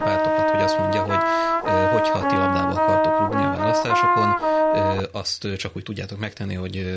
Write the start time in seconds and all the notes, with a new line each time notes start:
0.00 D#4
1.09 E4
1.65 D#4
2.21 C#4
2.75 D#4
3.32 C#4
3.58 D#4
3.89 F4
4.41 D#4